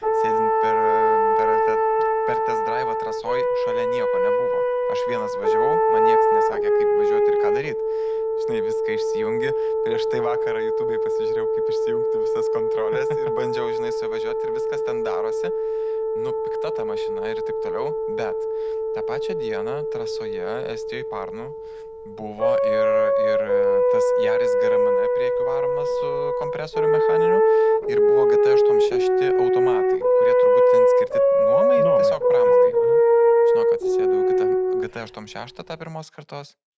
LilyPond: \new Staff \with { instrumentName = "horn" } { \time 4/4 \tempo 4 = 55 a'2. b'4~ | b'4 a'4 gis'4 a'4~ | a'1~ | a'1~ |
a'1~ | a'8 cis''4 b'2~ b'8~ | b'8 a'4 gis'4 fis'4 b'8~ | b'8 cis''4 b'8 ais'4 fis'4 | }